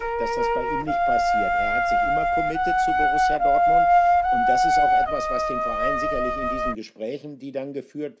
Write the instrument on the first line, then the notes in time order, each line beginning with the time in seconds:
flute
0.00 A#4
0.86 F5
2.52 F#5
3.38 F5
4.22 F#5
5.05 D#5